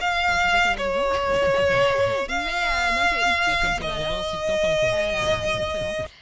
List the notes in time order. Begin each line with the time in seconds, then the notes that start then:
0.00 F5
0.77 C#5
2.28 F5
3.81 D#5